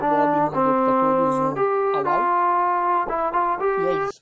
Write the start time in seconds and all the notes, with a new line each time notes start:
0.00 D4
0.54 C4
1.55 G4
2.04 F4
3.08 E4
3.33 F4
3.59 G4